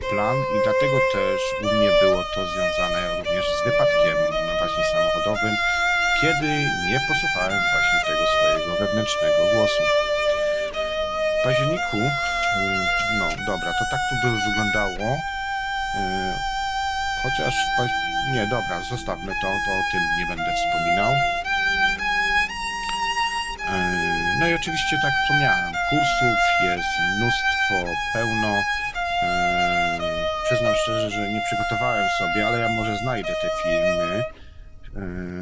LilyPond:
\new Staff \with { instrumentName = "violin" } { \time 4/4 \tempo 4 = 56 c''4. d''8 dis''4 d''4 | dis''4 f''4 g''4 f''8 dis''8 | d''2 dis''4 f''4~ | f''8 fis''4. g''2~ |
g''2 gis''4 f''4 | g''8 gis''8 ais''4 gis''4 g''4 | f''4 g''4 gis''4 f''4 | dis''4 f''2 dis''4 | }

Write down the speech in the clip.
plan i dlatego też u mnie było to związane również z wypadkiem właśnie samochodowym, kiedy nie posłuchałem właśnie tego swojego wewnętrznego głosu październiku, y, no dobra, to tak to by wyglądało. Y, chociaż w. Nie, dobra, zostawmy to, to o tym nie będę wspominał. Y, no i oczywiście, tak wspomniałem, kursów jest mnóstwo, pełno. Przyznam szczerze, że nie przygotowałem sobie, ale ja może znajdę te filmy.